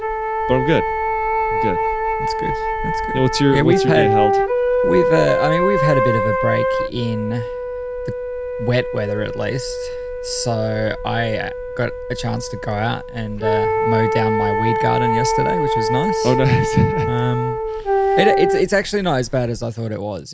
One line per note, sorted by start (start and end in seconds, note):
0.00 3.65 A4
3.67 4.47 G4
4.47 5.26 B4
5.26 6.88 C5
6.88 13.37 B4
13.40 17.84 A4
17.84 18.65 G4